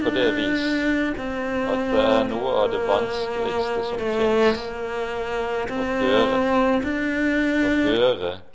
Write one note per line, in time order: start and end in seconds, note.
0.00 1.13 D4
1.17 2.30 C4
2.30 3.98 A#3
3.98 4.54 A3
4.54 5.68 A#3
5.68 6.81 C4
6.83 7.96 D4